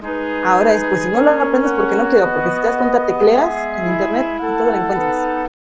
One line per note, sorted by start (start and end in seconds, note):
0.00 1.09 G#3
0.00 1.10 D#4
0.00 1.63 G#4
0.00 1.12 B4
1.12 2.21 A#3
1.12 2.21 C#4
1.12 2.20 C#5
1.63 3.27 F#4
2.20 3.30 B3
2.20 3.83 B3
2.20 3.29 D#5
3.30 4.40 G#3
3.30 4.41 G#4
3.30 4.38 E5
3.83 4.92 E4
4.38 4.93 A3
4.38 5.48 A4
4.38 5.47 F#5
4.93 5.48 B3
4.93 5.48 D#4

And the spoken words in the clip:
Ahora es, pues si no lo aprendes porque no quiero, porque si te das cuenta, tecleas en internet y todo lo encuentras.